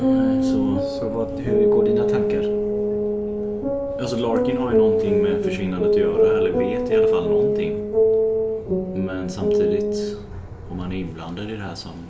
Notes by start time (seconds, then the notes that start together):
0.00 C4
0.72 C#4
1.46 G#3
3.62 C#4
4.32 B3
4.71 A3
5.05 G#3
5.41 F#3
5.78 G#3
6.14 A3
6.53 B3
6.89 A3
7.23 G#3
7.92 A3
8.68 F#3
9.40 G#3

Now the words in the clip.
Så, Så vad, hur går dina tankar? alltså Larkin har ju någonting med försvinnandet att göra. Eller vet i alla fall någonting. Men samtidigt, om man är inblandad i det här som